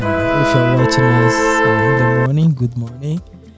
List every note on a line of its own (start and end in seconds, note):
0.00 0.76 G#3
0.00 2.26 E4
0.00 0.76 B4
0.00 0.76 E5
0.76 2.26 A3
0.76 2.26 A4
0.76 2.26 C5